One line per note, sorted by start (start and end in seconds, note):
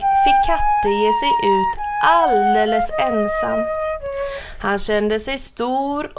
0.00 0.43 G5
0.43 0.85 G#5
0.85 1.74 A#5
1.77 2.20 G#5
2.20 2.65 F#5
2.66 2.88 F5
2.89 3.99 D#5
3.99 4.44 C#5